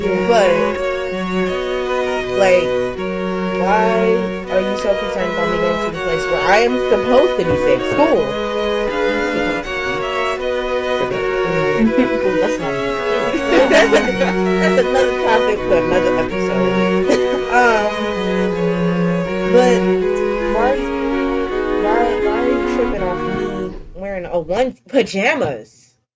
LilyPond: <<
  \new Staff \with { instrumentName = "violin" } { \time 4/4 \tempo 4 = 81 cis''2 dis''2 | cis''2 dis''4 e''4 | fis''4 dis''4 b'8 cis''8 dis''4 | f''4 fis''8 e''8 dis''4 cis''4 |
b'4 e''4 fis''4. e''8 | dis''4 b'4 cis''4 dis''4~ | dis''4 cis''2 b'4 | ais'4 gis'2 fis'4 | }
  \new Staff \with { instrumentName = "violin" } { \time 4/4 ais'8 b'8 cis''4. b'16 ais'16 b'4 | ais'2 b'2 | cis''4 b'4 fis'4 b'4~ | b'4 cis''4 b'4 ais'4 |
b'4 cis''2 ais'4 | b'4 fis'4 ais'4 b'4~ | b'2 ais'4 gis'4~ | gis'8 fis'4 f'16 dis'16 f'4 fis'4 | }
  \new Staff \with { instrumentName = "viola" } { \time 4/4 fis'1~ | fis'2. gis'4 | fis'2 dis'4 gis'4~ | gis'4 fis'2.~ |
fis'4 gis'4 cis'4 fis'4~ | fis'4 dis'4 fis'2 | gis'2 fis'4. f'16 dis'16 | cis'4 dis'4 cis'8 b8 ais4 | }
  \new Staff \with { instrumentName = "cello" } { \time 4/4 fis8 gis8 ais8 fis8 b4 b,4 | fis2 b8 ais8 gis4 | ais4 b4. ais8 gis4 | d'4 ais4 b4 fis'4 |
e'8 dis'8 cis'8 b8 ais8 gis8 fis4 | b4 b,4 fis4 b8 ais8 | gis8 fis8 f4 fis4 gis4 | ais4 b4 cis'4 dis4 | }
>>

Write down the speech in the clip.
Yeah. But like, why are you so concerned about me going to a place where I am supposed to be safe? School. Mhm. Supposed to be, for that matter. Mm. Well, let's not even get Well, that's, a, that's another topic for another episode. um, but why are you, why why are you tripping off me wearing a one pajamas?